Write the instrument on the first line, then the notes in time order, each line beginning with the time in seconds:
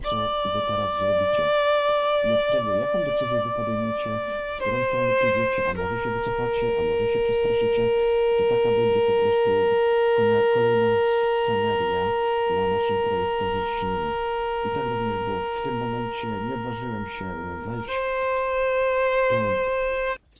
violin
0.04 D5
4.59 C5
5.75 A#4
17.87 C5